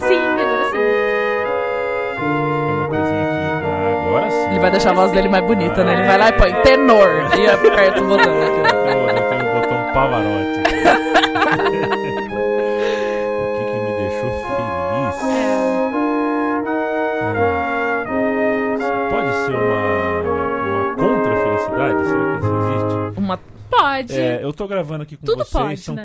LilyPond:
<<
  \new Staff \with { instrumentName = "trumpet" } { \time 4/4 \tempo 4 = 83 b'8 cis''8 dis''4 f''2 | fis''4 f''2. | d''4 dis''4 d''4 c''4 | f''2 g''2 |
ais''4 gis''2.~ | gis''2. fis''4 | f''4 dis''4 f''4 dis''4 | cis''4 c''4 ais'4 gis'4 | }
  \new Staff \with { instrumentName = "horn" } { \time 4/4 fis'4 b'2 ais'4~ | ais'1~ | ais'4 c''4 ais'8 gis'8 g'4 | c''4 ais'2.~ |
ais'4 c''2. | cis''4 c''4 ais'2~ | ais'4 gis'2.~ | gis'8 g'8 gis'4 g'4 dis'4 | }
  \new Staff \with { instrumentName = "trombone" } { \time 4/4 dis'4 gis'2 f'4 | dis'4 d'2. | g'4 f'2 dis'4~ | dis'4 d'4 dis'2~ |
dis'1 | f'4 dis'4 f'4 dis'4 | cis'4 dis'4 cis'4 c'4 | cis'4 dis'4. cis'8 c'4 | }
  \new Staff \with { instrumentName = "tuba" } { \time 4/4 b8 ais8 gis4 cis'4 d4 | dis4 ais2.~ | ais4 a4 ais8 b8 c'8 ais8 | gis4 ais4 dis'2 |
g4 gis2. | cis'4 c'4 d'4 dis'4 | ais4 c'4 cis'4 gis4 | ais4 c'8 cis'8 dis'8 dis8 gis,4 | }
>>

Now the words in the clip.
Sim, agora sim. Deixa eu mexer uma coisinha aqui. Ah, agora sim. Ele vai deixar a Agora voz sim. dele mais bonita, Ah. né? Ele vai lá e põe tenor e aperta o botão aqui. Eu tenho, eu tenho o botão Pavarotti. o que que me deixou feliz? É. É, meu Deus do céu. Pode ser uma, uma contra-felicidade, se é que isso existe? Uma... Pode. É, eu tô gravando aqui com Tudo vocês, pode, são né?